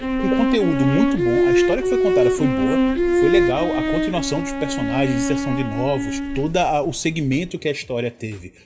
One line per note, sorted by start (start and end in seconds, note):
0.00 0.59 C4
0.59 1.17 C#4
1.17 1.75 F4
1.79 2.37 F#4
2.37 2.96 C4
2.96 3.54 F4
3.54 4.13 D#4
4.14 6.50 C#4